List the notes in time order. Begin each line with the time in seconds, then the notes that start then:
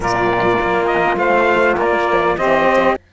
0.00 A#2 F4 A#4 D5
0.61 A#3
0.86 D#5
1.17 A3 C5 F5
1.76 A#3 A#4 D5
2.37 C4 G4 C5 D#5